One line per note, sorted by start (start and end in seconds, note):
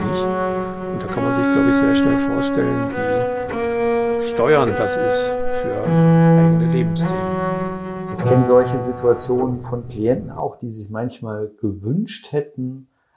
0.00 1.14 F#3
1.14 2.91 C#4
2.91 3.50 B3
3.51 4.68 A#3
4.68 5.86 B3
5.86 7.03 E3
7.03 8.21 F#3
8.22 9.40 B2